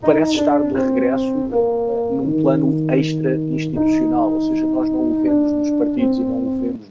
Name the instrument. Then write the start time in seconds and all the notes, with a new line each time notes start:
tuba
0.02 D#4
0.36 D4
0.75 C4
1.51 A#3
2.24 D#3
3.76 D#4
5.25 D4
5.99 C4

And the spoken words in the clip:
parece estar de regresso uh, num plano extra-institucional, ou seja, nós não o vemos nos partidos e não o vemos